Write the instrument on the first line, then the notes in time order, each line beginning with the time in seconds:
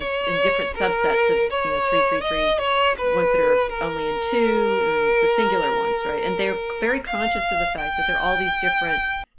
violin
0.00 C#5
0.75 A#4
1.50 C#5
2.21 D#5
2.58 C#5
2.98 B4
3.69 A#4
7.06 F5
7.77 G5